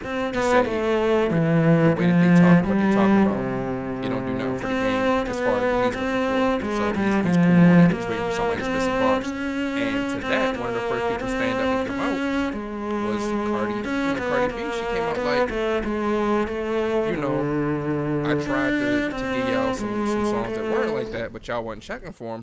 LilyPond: \new Staff \with { instrumentName = "cello" } { \time 4/4 \tempo 4 = 91 c'8 b8 a4 e4 f4 | g4 c2 c'4 | b4 c'4 gis8 g8 f4 | ais4 c'4 cis'4. c'8 |
ais4 c'4 cis'4 gis4~ | gis4 cis'8 b8 ais4 b8 a8 | gis4 a4 d2 | d'4 c'4 gis4 a4 | }